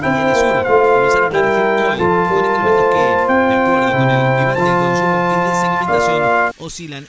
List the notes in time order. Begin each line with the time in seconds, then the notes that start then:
0.00 C4 E4 C5 G5
0.32 A#3
0.64 A3 F4 F5
1.31 G3 E4 A#4 G5
1.97 F3 F4 A4 A5
2.28 G3 A#4
2.61 A3 C5
2.95 A#3
3.27 C4 G5
3.91 C3 E4
4.54 F3 F4 A5
5.87 A#3 D5 F5